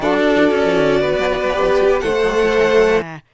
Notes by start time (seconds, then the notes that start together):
0.00 D4 F#4 A4 D5
0.50 C#4
1.00 B3 B4
1.53 G4
1.99 A3 A4 C5 F#5